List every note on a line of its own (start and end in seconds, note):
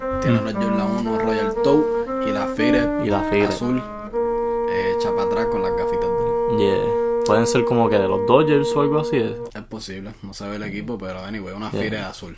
0.00 0.50 C4
0.53 1.03 G3
1.03 1.54 A3
1.54 2.05 A#3
2.05 2.56 C4
2.56 3.08 D4
3.08 3.59 D#4
3.59 4.10 G#3
4.11 9.50 A#3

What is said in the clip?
tiene los Jordan 1 Royal Toe y la Mm. Y la azul eh, hecha para atrás con las gafitas de él. Yeah. Pueden ser como que de los Dodgers o algo así. Es posible, no se ve el equipo, pero anyway, una Fitted azul.